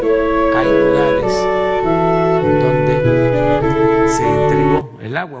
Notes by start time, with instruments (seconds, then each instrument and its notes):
0.00 tuba A3, viola E4, flute C#5, clarinet C#5
0.61 tuba G#3, flute B4
1.20 tuba F#3, viola F#4, flute A4, clarinet D5
1.82 tuba E3, clarinet E5
2.40 tuba D3, clarinet B4
3.03 tuba B2, viola E4, flute G#4
3.32 viola D4
3.60 tuba C#3, viola E4, clarinet A4, flute A4
4.19 tuba D3, viola D4, clarinet F#4
4.51 viola C#4